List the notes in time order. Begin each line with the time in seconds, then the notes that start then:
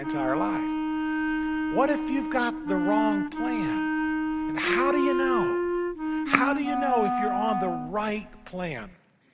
0.00 D#4
2.63 D4
3.31 D#4
4.63 F4
5.94 D#4
6.25 C#4
6.61 B3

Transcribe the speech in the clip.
entire life. What if you've got the wrong plan? And how do you know? How do you know if you're on the right plan?